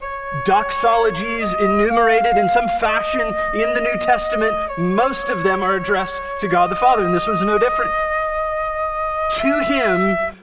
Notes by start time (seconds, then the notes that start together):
0.00 C#5
1.39 D#5
1.87 F5
2.80 D#5
4.67 C#5
6.55 D#5
9.37 E5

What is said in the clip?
doxologies enumerated in some fashion in the New Testament, most of them are addressed to God the Father, and this one's no different. To him,